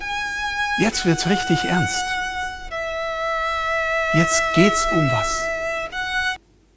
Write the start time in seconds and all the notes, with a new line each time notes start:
0.00 G#5
0.92 F#5
2.70 E5
5.91 F#5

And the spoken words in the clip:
jetzt wird es richtig ernst. Jetzt geht's um was.